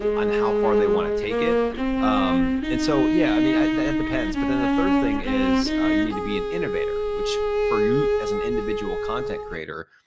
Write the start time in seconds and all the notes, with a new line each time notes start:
0.00 G#3
1.29 A#3
1.77 C4
2.62 D#4
4.34 C#4
5.25 C4
5.66 D#4
6.11 G#4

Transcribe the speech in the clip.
on how far they want to take it. Um, and so, yeah, I mean, I, that depends. But then the third thing is uh, you need to be an innovator, which for you as an individual content creator,